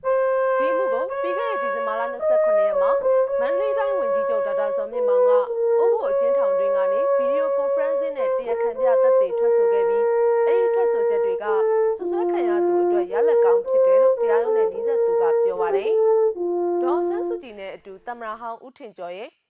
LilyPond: \new Staff \with { instrumentName = "horn" } { \time 4/4 \tempo 4 = 110 c''2 cis''2 | dis''4 cis''8 c''8 cis''2~ | cis''4 b'4 ais'4 cis''4~ | cis''2. c''8 ais'8 |
c''4 ais'2.~ | ais'4 a'4 f'2 | ais'4 c''4 ais'8 a'8 ais'4~ | ais'8 a'16 g'16 a'4 f'2 | }